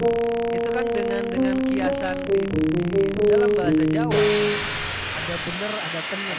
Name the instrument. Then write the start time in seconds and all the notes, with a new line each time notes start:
tuba
0.00 A#3
1.35 C4
1.81 C#4
2.27 G3
2.52 D#3
2.72 F3
2.92 G3
3.16 G#3
3.63 D#3
4.10 G#3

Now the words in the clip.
Itu kan dengan dengan kiasan di di dalam bahasa Jawa ada bener ada bener.